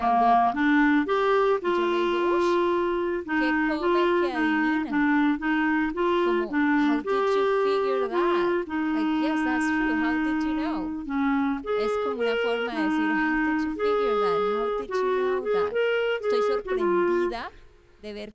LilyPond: \new Staff \with { instrumentName = "clarinet" } { \time 4/4 \tempo 4 = 111 ais4 d'4 g'4 f'4~ | f'2 dis'4 f'4 | dis'4 d'4 dis'4 f'4 | d'4 g'2 f'4 |
dis'1~ | dis'8 cis'4 gis'4 ais'4 dis'8~ | dis'4. gis'2 fis'8~ | fis'8 gis'8 ais'4 gis'8. fis'16 f'4 | }